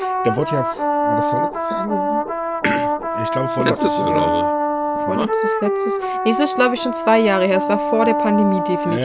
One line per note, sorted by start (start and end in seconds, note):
0.00 0.38 F#4
0.39 0.76 E4
0.77 1.52 D4
1.53 1.88 E4
1.88 2.25 D4
2.27 2.62 E4
2.62 3.00 D4
3.01 3.76 E4
3.76 5.26 D4
5.27 5.63 A4
5.63 6.01 G4
6.01 6.76 F#4
6.76 7.50 E4
7.50 9.00 D4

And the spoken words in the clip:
der wurde ja, war das vorletztes Jahr angehoben? Ich glaube vorletztes Letztes Jahr. Jahr, glaube ich. Vorletztes, letztes. Nee, es ist, glaube ich, schon zwei Jahre her. Es war vor der Pandemie definitiv.